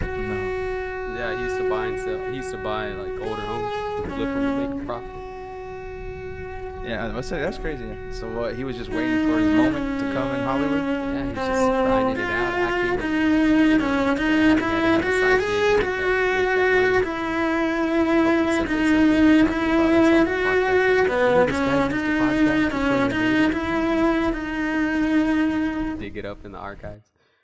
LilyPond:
\new Staff \with { instrumentName = "cello" } { \time 4/4 \tempo 4 = 74 fis'1 | gis'4 cis'4 fis'2~ | fis'2. dis'4 | cis'2 c'4 f'4 |
dis'4 cis'8 dis'8 e'8 fis'8 gis'8 fis'8~ | fis'4 e'2 dis'4 | e'4 fis'4 b8 cis'8 dis'4 | cis'8 dis'8 e'4 dis'2 | }